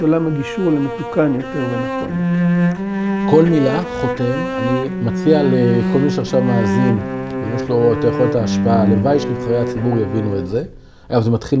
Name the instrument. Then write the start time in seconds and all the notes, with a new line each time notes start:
cello
0.00 A#3
1.41 C4
2.09 F3
2.75 G3
3.49 A3
3.82 B3
4.18 C4
4.86 F#3
6.29 G3
6.97 C3
7.68 D3
8.38 G2
9.05 B2
9.80 C3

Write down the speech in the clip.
עולם הגישור למתוקן יותר ונכון יותר. כל מילה חותם, אני מציע לכל מי שעכשיו מאזין, ואם יש לו את יכולת ההשפעה, הלוואי שנבחרי הציבור יבינו את זה. אגב, זה מתחיל